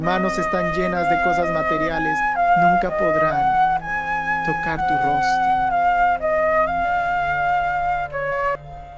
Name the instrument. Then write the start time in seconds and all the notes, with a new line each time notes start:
flute
0.02 D#5
0.95 F5
1.42 D#5
1.92 G#5
2.35 F5
2.88 D#5
3.30 F#5
3.80 G#5
4.75 F#5
5.70 F5
6.20 D#5
6.66 F5
8.11 C#5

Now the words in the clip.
manos están llenas de cosas materiales, nunca podrán tocar tu rostro.